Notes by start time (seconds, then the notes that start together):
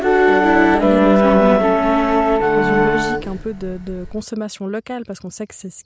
0.00 D4 F#4 A4 F#5
0.43 E4
0.79 G3 D4 B4 E5
1.21 C#4
1.40 B3
1.60 A3 C#4 A4
2.39 D3 A3 F#5